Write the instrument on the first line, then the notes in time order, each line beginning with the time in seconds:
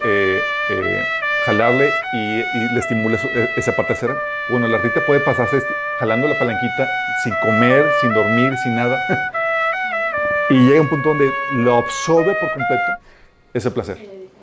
trumpet
0.00 D5
0.81 E5
1.21 D5
1.61 E5
2.03 F#5
2.81 E5
4.05 D5
6.07 E5
6.48 F#5
7.30 E5
7.69 D5
8.10 E5
8.50 F#5
9.33 E5
9.73 F#5
9.92 E5
10.12 D5
10.54 C#5
12.16 D#5
12.58 F5